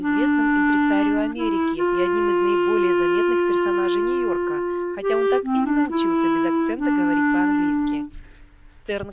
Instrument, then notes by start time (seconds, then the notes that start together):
clarinet
0.00 D4
1.35 E4
1.76 F4
5.00 G4
5.42 C4
5.65 D4
5.88 E4
6.76 D4